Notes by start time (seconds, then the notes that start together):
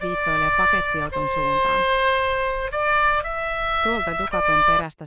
0.00 D5
1.12 C5
2.71 D5
3.23 E5
4.31 D5